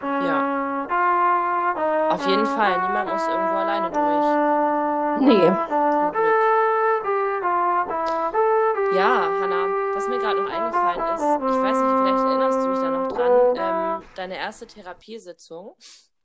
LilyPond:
\new Staff \with { instrumentName = "trombone" } { \time 4/4 \tempo 4 = 137 cis'2 f'2 | dis'4 cis'4 fis'4 e'4~ | e'4 d'2. | e'4 d'4 a'2 |
g'4 f'4 e'4 a'4 | g'1 | e'8 f'8 e'8 d'8 c'2~ | c'2 b4 e'4 | }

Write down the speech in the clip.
Ja. Auf jeden Fall. Niemand muss irgendwo alleine durch. Nee, Zum Glück. Ja, Hanna, was mir gerade noch eingefallen ist, ich weiß nicht, vielleicht erinnerst du dich da noch dran, ähm, deine erste Therapiesitzung.